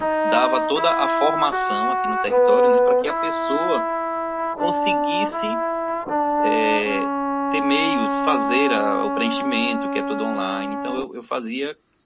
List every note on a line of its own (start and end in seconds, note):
0.00 0.74 D#4
0.76 1.51 E4
1.51 2.27 F#4
2.29 3.05 B3
3.06 4.57 E4
4.57 5.31 D4
5.31 6.07 E4
6.08 6.83 D4
6.83 11.01 C#4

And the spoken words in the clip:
dava toda a formação aqui no território, né? Para que a pessoa conseguisse é, ter meios, fazer a, o preenchimento, que é todo online. Então eu, eu fazia